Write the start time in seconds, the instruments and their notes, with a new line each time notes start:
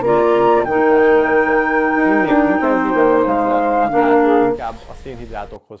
0.00 bassoon A#3, clarinet F4, saxophone D5, flute A#5
0.64 bassoon D#3, clarinet D#4, saxophone A#4, flute G5
1.95 bassoon D#4
2.26 bassoon D4
2.60 bassoon C4, saxophone C5
2.94 bassoon A#3
3.25 bassoon G#3, flute F5
3.89 bassoon A#3, clarinet D4, saxophone A#4
4.21 saxophone G#4